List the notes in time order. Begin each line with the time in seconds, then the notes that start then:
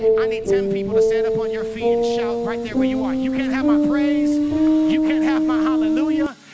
0.00 A3
0.45 G3
0.90 A3
1.80 A#3
2.74 C4
3.61 D4
4.51 D#4